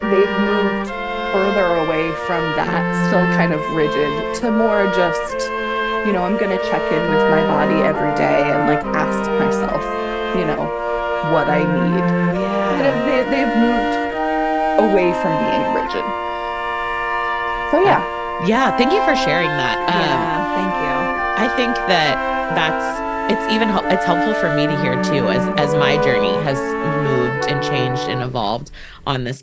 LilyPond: <<
  \new Staff \with { instrumentName = "flute" } { \time 4/4 \tempo 4 = 68 d''4 f''4 d''4 c''4~ | c''4 d''4 c''4 d''4 | dis''4 f''4 dis''2 | d''4 c''4 d''8 dis''8 f''4 |
g''4 a''4 ais''2~ | ais''4 g''4 a''2 | g''2 a''4 f''8 e''8 | d''2 cis''4 b'4 | }
  \new Staff \with { instrumentName = "oboe" } { \time 4/4 ais'4 c''4. ais'8 a'4 | c''4 ais'4 c''4 ais'4~ | ais'4. a'8 ais'4 c''4 | ais'4. a'8 ais'2~ |
ais'4 c''4 d''2~ | d''4 c''2 d''4~ | d''4 c''8 ais'8 a'2~ | a'4 b'4 a'2 | }
  \new Staff \with { instrumentName = "trombone" } { \time 4/4 g'4 f'2.~ | f'1 | ais8 c'8 d'4 c'8 ais8 f'4~ | f'1 |
dis'2 f'2~ | f'4 e'4 f'2~ | f'4 e'2 d'4~ | d'4 b4 cis'4 fis'4 | }
  \new Staff \with { instrumentName = "cello" } { \time 4/4 g4 a4 ais4 f4 | a4 ais4 a4 ais8 a8 | g4 d4 g4 a4 | ais4 f4 ais8 c'8 d'4 |
dis'4 c'4 ais2~ | ais4 c'4 f'8 e'8 d'8 c'8 | ais4 c'4 cis'4 d'4 | fis4 gis4 a4 d4 | }
>>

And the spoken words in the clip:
they've moved further away from that, still kind of rigid, to more just, you know, I'm going to check in with my body every day and like ask myself, you know, what I need. Yeah. they, they've moved away from being rigid. So, yeah. Yeah. Thank you for sharing that. Um, yeah. Thank you. I think that that's it's even it's helpful for me to hear too as as Mhm. my journey has moved and changed and evolved on this